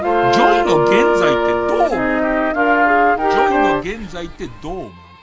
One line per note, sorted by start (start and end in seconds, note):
0.00 0.65 A3
0.00 1.89 F4
0.00 0.65 C5
0.00 0.64 F5
0.64 1.89 A#3
0.64 1.90 A#4
0.64 1.90 D5
1.89 2.52 C4
1.89 2.55 D#4
1.89 2.22 G#4
1.89 2.53 D#5
2.22 2.53 G4
2.53 3.16 D4
2.53 3.17 F4
2.53 2.86 A#4
2.53 3.16 F5
2.86 3.17 G#4
3.16 3.47 D#4
3.16 3.84 G4
3.16 3.49 A#4
3.16 3.80 G5
3.50 3.83 D4
3.50 3.82 C5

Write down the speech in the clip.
ジョイの現在ってどう思う？ジョイの現在ってどう思う？